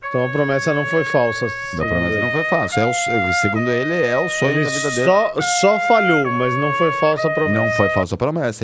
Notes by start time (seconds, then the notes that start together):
0.02 C#5
1.79 D#5
2.71 F5
3.55 D#5
5.38 F5
6.24 C#5
7.16 D#5